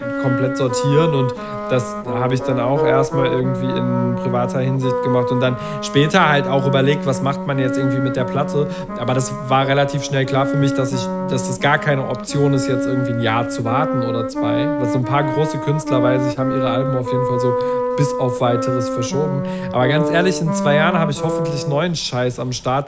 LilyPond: \new Staff \with { instrumentName = "bassoon" } { \time 4/4 \tempo 4 = 88 cis'4 b4 gis4 b,8 cis8 | dis8 e8 fis2 b4 | gis4 fis2 cis'4 | fis4 gis4 cis4 cis'4 |
fis4 gis4 cis'2 | c'4 d'4 dis'4~ dis'16 d'8. | c'4 b2 c'4 | fis4 d4 g4 e4 | }